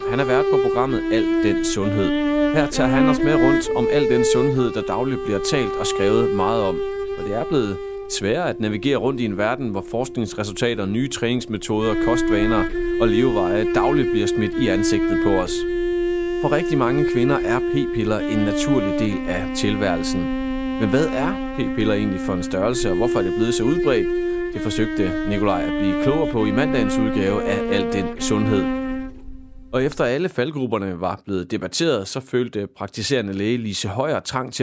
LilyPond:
\new Staff \with { instrumentName = "viola" } { \time 4/4 \tempo 4 = 66 g'4 e'4 d'4 c'8 e'8 | a'4 g'2.~ | g'4 f'2.~ | f'4 e'4 f'2 |
e'4 f'2. | d'4 c'2.~ | c'4 f'2 dis'4 | d'4 c'4 ais4 c'4 | }